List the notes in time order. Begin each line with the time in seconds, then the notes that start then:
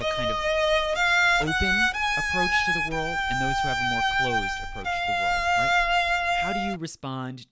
0.00 D#5
0.95 F5
1.46 F#5
1.93 G#5
2.90 G5
4.83 F5